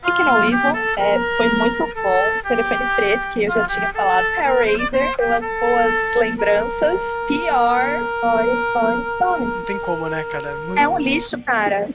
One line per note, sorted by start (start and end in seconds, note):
0.02 0.51 F4
0.51 0.73 G4
0.73 0.97 A4
0.98 1.95 A#4
1.95 2.43 A4
2.43 3.42 G4
3.47 3.68 F4
3.68 3.92 G4
3.93 4.43 A4
4.44 4.65 A#4
4.65 4.78 C5
4.78 4.90 D5
4.92 5.17 C5
5.18 5.40 G4
5.40 6.37 A4
6.37 11.29 A#4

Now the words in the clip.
Peak No Evil é, foi muito bom. Telefone Preto, que eu já tinha falado. Hellraiser, deu as boas lembranças. Pior, Boris, Boris, Boris. Não tem como, né, cara? Muito- É um lixo, cara.